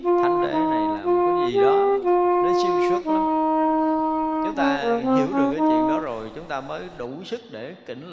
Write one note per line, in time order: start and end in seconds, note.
0.00 0.48 F4
0.48 0.99 D#4
1.00 1.50 F4
1.50 1.99 G4
1.99 3.00 F4
3.01 4.52 D#4
4.52 4.78 C#4
4.79 5.02 A#3
5.02 5.27 C4
5.28 5.53 C#4
5.54 6.05 D#4